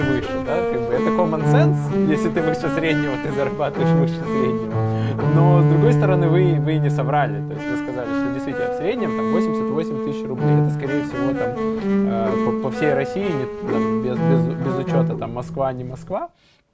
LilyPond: \new Staff \with { instrumentName = "double bass" } { \time 4/4 \tempo 4 = 127 d'8 c'8 ais4 a4 d4 | g8 a8 b8 cis'8 d'4 gis4 | e4 a4 a,4 d4~ | d1 |
d'4 cis'4 b4 a4~ | a2 d4 d'8 cis'8 | b8 a8 g4 a4 b4 | gis4 a4 e4 fis8 e8 | }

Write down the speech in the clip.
выше, да, как бы это common sense, если ты выше среднего, ты зарабатываешь выше среднего. Но, с другой стороны, вы, вы не соврали, то есть вы сказали, что действительно в среднем там 88 тысяч рублей, это, скорее всего, там э, по, по всей России, не, там, без, без, без учета там Москва, не Москва,